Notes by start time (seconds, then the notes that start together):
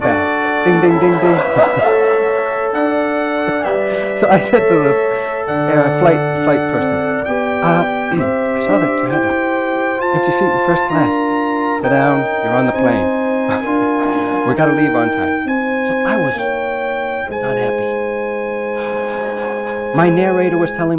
0.00 D4 F#4 A4 D5
0.88 C#4 E4 E5
1.39 B4
1.82 A3 A4 C#5
2.72 D4 D5 F#5
3.63 G3 B4 E5
4.52 A4 C#5
4.59 A3
5.46 D3 D5 F#5
6.34 D4
6.77 C4
7.24 B3 G4 G5
8.16 C4 C5 E5
8.66 D4
9.10 E4 G5
9.97 F4 A5
10.89 D4 A#4 A#5
11.81 C#4 D#4 G5
12.71 C4 C5 G#5
13.60 D4 F4 A#4
14.54 D#4 G5
15.44 C4 C5 G#5
16.33 A#3 C#5 G5
17.26 G#3 C5 G#5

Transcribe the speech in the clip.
bell. Ding, ding, ding, ding. so I said to this uh, flight flight person, uh, I saw that you had an empty seat in first class. Sit down, you're on the plane. we got to leave on time. So I was not happy. My narrator was telling